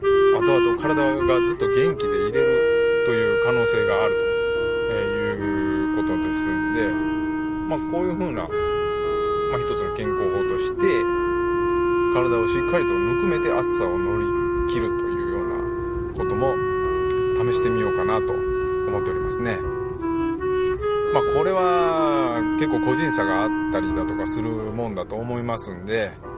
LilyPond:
\new Staff \with { instrumentName = "clarinet" } { \time 4/4 \tempo 4 = 78 g'8 f'8 dis'8 f'8 g'8 gis'8 ais'4~ | ais'2. dis'4~ | dis'2. gis'4~ | gis'4 fis'4 f'2~ |
f'1~ | f'4 fis'2.~ | fis'2 e'8 fis'8 gis'4 | fis'8 e'8 dis'2. | }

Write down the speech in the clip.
後々体がずっと元気でいれるという可能性があるということですんでまあ、こういう風な、まあ、一つの健康法として体をしっかりとぬくめて暑さを乗り切るというようなことも試してみようかなと思っておりますね。まあ、これは結構個人差があったりだとかするもんだと思いますんで、